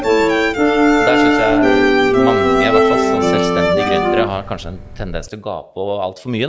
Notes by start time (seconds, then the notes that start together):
0.00 A3 E4 C#5 A5
0.29 G5
0.54 D4 A4 F5
1.61 B3 G4 G5
2.12 C4 E5
2.42 B3
2.67 A3 A4
2.93 G3
3.20 F3 D5
3.73 G3 B3 G4
4.02 F4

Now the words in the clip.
Mm. Og der syns jeg mange, i hvert fall sånn selvstendige gründere, har kanskje en tendens til å gape over altfor mye.